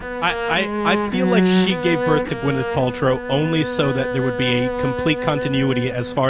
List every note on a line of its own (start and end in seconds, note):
0.00 0.26 B3
0.26 0.54 A#3
0.55 1.11 G#3
1.13 1.69 F#3
1.69 2.25 B3
2.28 2.79 A#3
2.79 6.16 B3